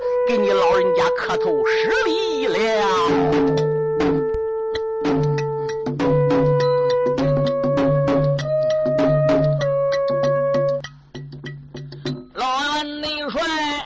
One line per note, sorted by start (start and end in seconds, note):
0.00 1.20 B4
1.21 5.99 A4
5.99 7.18 B4
7.18 8.38 C#5
8.41 9.59 D#5
9.59 10.79 C#5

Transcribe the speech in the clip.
给你老人家磕头施礼了。”老元内帅